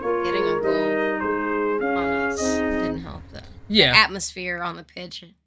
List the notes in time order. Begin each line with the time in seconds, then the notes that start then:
0.00 A#3 F4 A#4 C#5
0.31 G#3
0.60 G3 D#4 D#5
1.20 G#3 G#4 C5
1.78 C#4 F5
2.36 C4 D#4 D#5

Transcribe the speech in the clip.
getting a goal, you know, on us didn't help the yeah, atmosphere on the pitch.